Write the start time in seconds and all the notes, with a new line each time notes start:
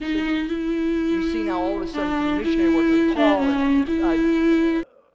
0.00 D#4
0.48 E4
1.93 D4
2.44 E4
3.16 D4
3.36 C#4
3.87 E4